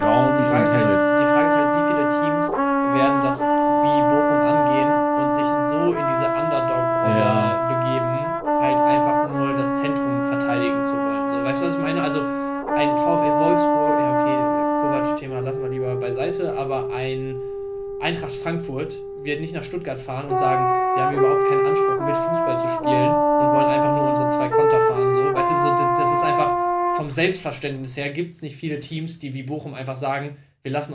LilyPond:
\new Staff \with { instrumentName = "trombone" } { \time 4/4 \tempo 4 = 71 d'2. cis'4 | d'2. e'4~ | e'2 d'4 cis'4~ | cis'2. d'4~ |
d'2 g'2~ | g'1 | fis'4 g'4 e'4 d'4~ | d'4 a'8 g'8 f'2 | }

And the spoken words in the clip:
Raum die Frage, ist halt, die Frage ist halt, wie viele Teams werden das wie Bochum angehen und sich so in diese Underdog-Rolle ja. begeben, halt einfach nur das Zentrum verteidigen zu wollen. So, weißt du, was ich meine? Also ein VfL Wolfsburg, ja okay, Kovac-Thema lassen wir lieber beiseite, aber ein Eintracht Frankfurt wird nicht nach Stuttgart fahren und sagen, wir haben überhaupt keinen Anspruch, mit Fußball zu spielen und wollen einfach nur unsere zwei Konter fahren. So, weißt du, so, das ist einfach vom Selbstverständnis her gibt es nicht viele Teams, die wie Bochum einfach sagen, wir lassen